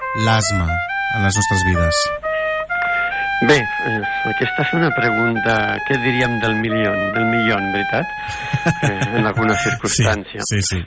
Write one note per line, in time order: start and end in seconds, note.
0.00 0.41 C5
0.41 0.63 E5
0.67 0.88 F5
0.88 1.32 G5
1.34 1.74 A5
1.74 2.18 D5
2.22 2.66 D#5
2.69 3.10 F5
3.10 3.55 G5
3.55 3.99 G#5
4.01 4.42 G5
4.42 4.86 F#5
4.88 5.33 F5
5.34 5.76 G5
5.76 6.65 G#5
6.68 7.13 D#5
7.13 7.56 F5
7.56 8.00 G5
8.00 9.34 G#5
9.35 9.80 F5